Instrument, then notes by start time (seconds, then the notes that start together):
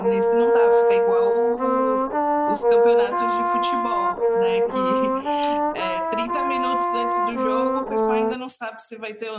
trombone
0.00 A#3
1.57 C4
2.11 D4
2.60 A#3
3.11 F4
4.16 A#3
4.70 C4
5.23 D4
5.77 E4
6.28 F4
7.33 C4
7.88 A3